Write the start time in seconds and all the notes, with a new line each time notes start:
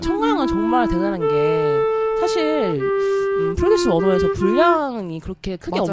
0.00 E4
0.18 D4
0.37 E4
1.17 A4
2.76 G4
3.55 F4
3.95 G4
4.37 F4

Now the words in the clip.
청하양은 정말 대단한 게 사실 음, 프로듀스 원오원에서 분량이 그렇게 크게 맞아요.